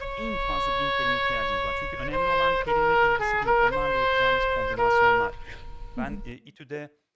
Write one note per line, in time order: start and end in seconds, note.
0.00 2.11 C#5
2.11 2.64 C5
2.66 3.19 A#4
3.19 3.45 G#4
3.45 3.70 A#4
3.70 4.77 C5
4.77 5.30 A#4